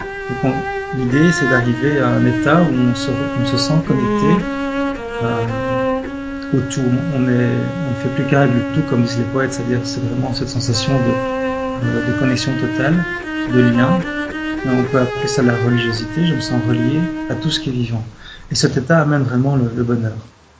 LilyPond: \new Staff \with { instrumentName = "cello" } { \time 4/4 \tempo 4 = 109 g'2 f'4 dis'4~ | dis'4 cis'2 gis4 | cis'4 ais4 c'4 cis'4~ | cis'1~ |
cis'2.~ cis'8 c'8~ | c'4. d'4 dis'4 f'8 | dis'8 d'8 c'8 d'8 dis'8 g'8 gis'4 | g'8 f'8 dis'2. | }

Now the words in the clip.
Donc l'idée c'est d'arriver à un état où on se, sent connecté tout. On, ne fait plus qu'un le tout, comme disent les poètes, c'est-à-dire c'est vraiment cette sensation de, euh, connexion totale, de lien. on peut appeler ça la religiosité. Je me sens relié à tout ce qui est vivant. Et cet état amène vraiment le, bonheur,